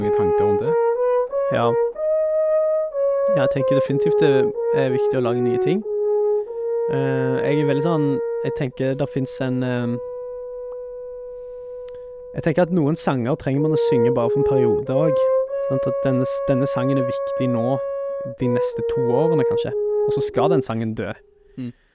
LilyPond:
\new Staff \with { instrumentName = "horn" } { \time 4/4 \tempo 4 = 93 gis'4 ais'8 b'8 cis''8 ais'8 dis''4~ | dis''8 cis''4 c''8 gis'4 ais'8 gis'8 | fis'4 gis'4 ais'2~ | ais'4. b'2~ b'8~ |
b'1~ | b'4 ais'4 gis'4 c''4 | cis''1~ | cis''8 b'8 ais'4. gis'4 g'8 | }